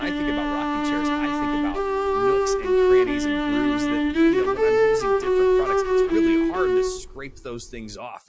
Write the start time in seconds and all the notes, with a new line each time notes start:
0.00 D4
1.74 G4
2.64 F#4
3.06 D4
4.14 E4
4.33 F#4
4.45 G4
4.57 A4
5.00 G4
5.22 F#4
5.66 G4
5.85 F#4
6.09 E4
6.54 F#4